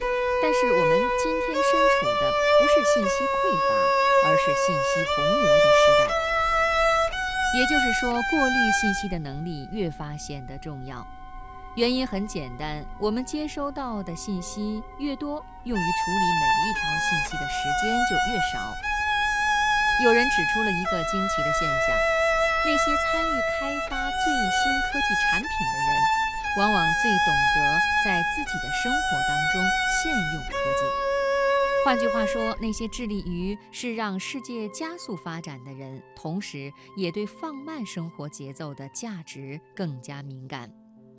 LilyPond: \new Staff \with { instrumentName = "violin" } { \time 4/4 \tempo 4 = 59 b'4. cis''8 d''4 cis''4~ | cis''4 d''4 e''4 fis''4 | g''4 fis''2.~ | fis''2.~ fis''8 a''8~ |
a''8 gis''8 fis''4. gis''4.~ | gis''8 e''2. fis''8~ | fis''8 gis''8 a''4 gis''2 | fis''2 cis''2 | }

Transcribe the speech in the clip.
但是我们今天身处的不是信息匮乏，而是信息洪流的时代。也就是说，过滤信息的能力越发显得重要。原因很简单，我们接收到的信息越多，用于处理每一条信息的时间就越少。有人指出了一个惊奇的现象：那些参与开发最新科技产品的人，往往最懂得在自己的生活当中现用科技。换句话说，那些致力于是让世界加速发展的人，同时也对放慢生活节奏的价值更加敏感。